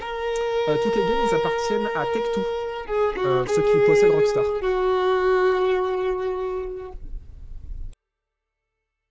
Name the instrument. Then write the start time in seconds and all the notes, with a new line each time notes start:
violin
0.00 A#4
2.85 G#4
3.16 F#4
3.47 G#4
4.60 F#4